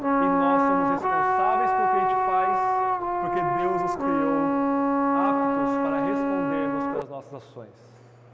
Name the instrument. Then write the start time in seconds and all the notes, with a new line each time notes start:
trombone
0.00 C#4
1.02 F#4
3.00 F4
3.98 C#4